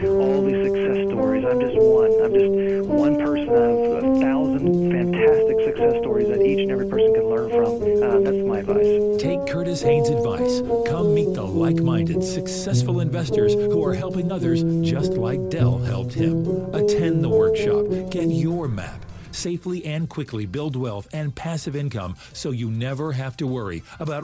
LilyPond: \new Staff \with { instrumentName = "tuba" } { \time 4/4 \tempo 4 = 104 g2 c'8 b8 a4 | g4 d'4 ais4 c'4 | f4 a4 ais8 gis8 g4 | a4 ais8 gis8 g4 gis4 |
cis'4 ais4 b8 ais8 gis8 fis8 | e4 fis4 b,4 gis4 | fis4 e4 fis4 b,4 | e8 fis8 gis8 e8 a8 gis8 fis8 e8 | }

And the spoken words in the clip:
all these success stories. I'm just one. I'm just one person out of a thousand fantastic success stories that each and every person can learn from. Uh, that's my advice. Take Curtis Haynes' advice. Come meet the like minded, successful investors who are helping others just like Del helped him. Attend the workshop. Get your map. Safely and quickly build wealth and passive income so you never have to worry about